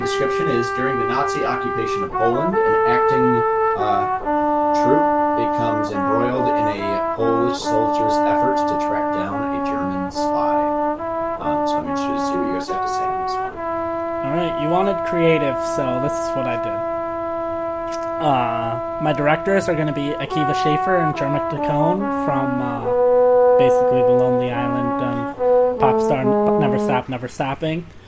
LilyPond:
\new Staff \with { instrumentName = "trombone" } { \time 4/4 \tempo 4 = 71 g'2~ g'8 fis'16 e'16 a'4~ | a'8 fis'8 d'2 cis'8 d'8 | e'8 cis'8 d'2 cis'4 | d'4 e'8 d'8 cis'4 fis'4 |
e'1~ | e'1 | fis'4 e'8 d'8 cis'4 b4~ | b4 cis'4 b8 a8 gis4 | }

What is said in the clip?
description is during the Nazi occupation of Poland, an acting uh, troupe becomes embroiled in a Polish soldier's efforts to track down a German spy. Um, so I'm interested to see what you guys have to say on this one. All right, you wanted creative, so this is what I did. Uh, my directors are going to be Akiva Schaffer and Jorma Taccone from uh, basically The Lonely Island and Popstar Never Stop, Never Stopping.